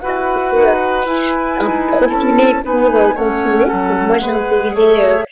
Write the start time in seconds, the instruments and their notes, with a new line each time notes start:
0.00 bassoon E4, clarinet F#4, oboe B4, flute F#5
0.54 bassoon D#4
1.05 clarinet E4, bassoon E4, flute G#5
1.59 bassoon D#4
2.09 bassoon C#4, oboe A4, flute A5
2.62 bassoon B3, clarinet D#4, oboe B4, flute G#5
3.14 bassoon A3, clarinet C#4, oboe C#5, flute F#5
3.67 bassoon F#3, oboe A4
4.19 bassoon G#3, clarinet G#4, oboe B4
4.74 bassoon A3, oboe C#5, flute E5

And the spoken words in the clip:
Tu as un petit peu euh, un profilé pour continuer. Donc, moi, j'ai intégré